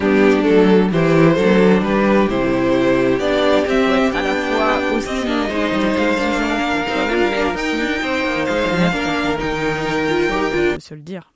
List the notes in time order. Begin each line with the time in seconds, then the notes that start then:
0.00 G3 B3 D4 G4
0.42 A3 A4
0.49 F#3
0.91 E3 E4 G4 C5
1.35 F#3 D4 A4
1.81 G3 G4 B4
2.29 C3 E4 C5
3.19 B3 D4 D5
3.66 C4 E5
4.11 B3 D4 G5
5.05 C4 D#5
5.26 A#3 D4
5.48 G#3 D#4 C5
5.72 G3
5.97 G#3 F5
6.16 A#3 D4
6.41 A#4
6.87 C4 D#4
7.08 D4 F4
7.34 A#3 D4
7.54 D#4 G5
7.77 D4
8.01 C4 C5
8.23 A#3
8.45 G#3 F5
8.71 F3
8.91 A#3 D4 A#4
9.37 D#3 D#4 G5
10.08 F4
10.28 D#4 G4
10.52 D4 F4